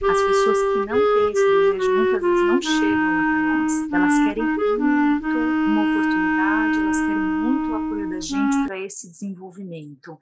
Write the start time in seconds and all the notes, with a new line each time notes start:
0.01 G4
0.89 G#4
1.32 G4
1.75 F#4
2.19 F4
2.61 D#4
3.89 D4
4.35 D#4
4.57 G#4
4.78 D4
5.20 D#4
8.28 C#4